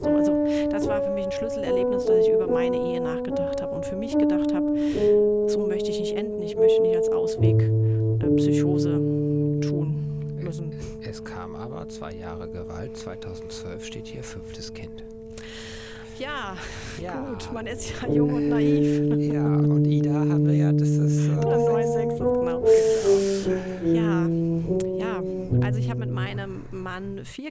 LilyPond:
\new Staff \with { instrumentName = "tuba" } { \time 4/4 \tempo 4 = 73 d'4 cis'4 b8 a8 b4 | cis'4 d'4 gis2 | a4 a,4 d2 | a1~ |
a1~ | a2 d2~ | d2 ais4 b8 a8 | g8 fis8 e4 fis4 b,4 | }